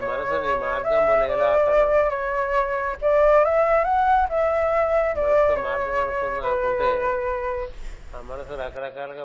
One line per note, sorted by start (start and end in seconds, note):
0.00 0.84 C#5
0.84 1.27 E5
1.28 2.10 D5
2.10 2.96 C#5
3.01 3.44 D5
3.44 3.84 E5
3.84 4.27 F#5
4.29 5.15 E5
5.15 5.56 D5
5.56 6.42 C#5
6.42 7.72 B4